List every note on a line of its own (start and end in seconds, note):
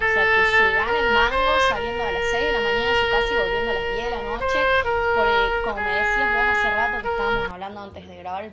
0.00 0.86 A4
0.86 1.30 A#4
1.30 1.74 C5
1.74 4.39 A#4
4.40 4.84 C5
4.84 5.72 A#4
5.76 7.04 G#4
7.04 7.48 A#4